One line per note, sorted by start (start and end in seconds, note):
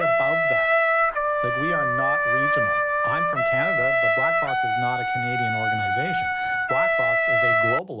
0.00 1.11 E5
1.15 3.35 D5
3.35 4.46 E5
4.47 6.68 F#5
6.68 7.79 E5